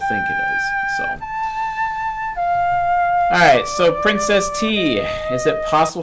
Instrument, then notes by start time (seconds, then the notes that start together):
flute
0.00 G5
1.20 A5
2.35 F5
3.53 D5
4.73 D#5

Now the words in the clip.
think it is. So all right, so Princess T, is it possible